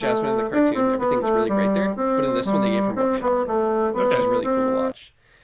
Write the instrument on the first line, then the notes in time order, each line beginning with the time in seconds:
bassoon
0.00 A3
0.53 D4
0.74 C4
0.99 B3
1.21 A3
1.48 G3
1.95 C4
2.45 G3
2.95 C4
3.21 B3
3.47 A3
3.93 B3
4.43 C4